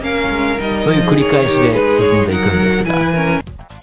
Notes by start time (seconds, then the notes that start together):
0.00 A#3 C#4 A#4 F5
0.29 G#3
0.59 G3 D#4 D#5
0.86 F3
1.04 G#4
1.18 D#3 C#5
1.46 G4
1.72 G#3 G#4 B4
1.99 C#5
2.29 F#3 A#4 F#5
2.84 E3 E4 B4 G#5
3.13 C#4 A#4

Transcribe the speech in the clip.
そういう繰り返しで進んでいくんですが